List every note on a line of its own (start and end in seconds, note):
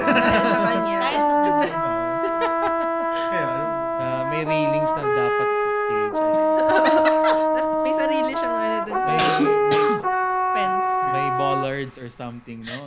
0.00 1.11 E4
1.13 1.68 D4
1.69 4.45 E4
4.45 5.01 D#4
5.02 6.12 G#4
6.12 8.32 D#4
8.32 8.88 E4
8.92 9.44 F#4
9.44 9.99 G#4
10.03 11.70 F#4